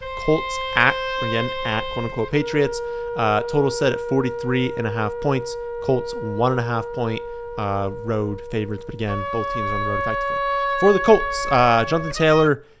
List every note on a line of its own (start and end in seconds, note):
0.01 2.31 C5
2.31 9.04 A#4
9.07 12.14 C#5
12.14 12.48 D#5